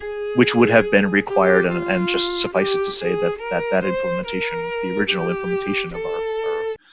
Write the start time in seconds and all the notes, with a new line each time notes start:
0.00 G#4
1.28 G4
1.69 F4
2.53 G4
2.99 G#4
3.38 A#4
3.80 C5
4.23 A#4
5.06 G4
5.93 A4